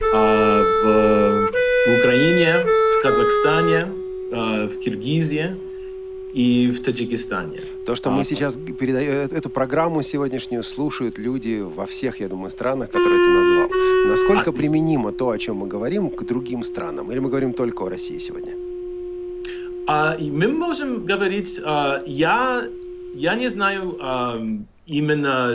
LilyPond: \new Staff \with { instrumentName = "clarinet" } { \time 4/4 \tempo 4 = 79 a'2 b'4. a'8 | gis'4 fis'2.~ | fis'1~ | fis'1~ |
fis'4 f'4 fis'4 f'4~ | f'1~ | f'1~ | f'1 | }